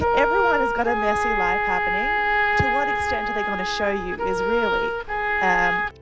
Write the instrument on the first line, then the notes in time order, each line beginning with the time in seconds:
oboe
0.00 A#4
0.85 G#4
4.18 A#4
5.07 G#4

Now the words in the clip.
Everyone has got a messy life happening. To what extent are they going to show you is really um,